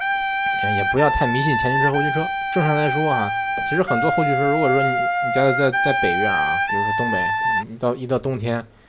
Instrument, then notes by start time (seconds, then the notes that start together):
trumpet
0.00 G5
0.97 A5
1.93 G5
3.86 F5
5.72 G5
6.68 A5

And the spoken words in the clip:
也不要太迷信前驱车后驱车。正常来说哈，其实很多后驱车，如果说你你家在在北边啊，比如说东北，你到一到冬天